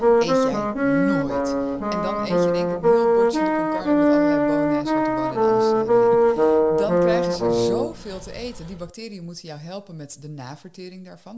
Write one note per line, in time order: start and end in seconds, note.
0.00 0.25 A#3
0.26 0.51 C4
0.51 0.74 G#3
0.74 1.25 C#4
1.28 1.78 C#3
1.79 2.28 G#3
2.28 2.79 F3
2.82 3.32 A#3
3.32 3.83 D#4
3.83 4.84 D4
4.84 5.34 D#4
5.34 5.85 A3
5.86 6.35 A#3
6.35 6.86 D#3
6.87 7.38 F3
7.38 7.89 A#2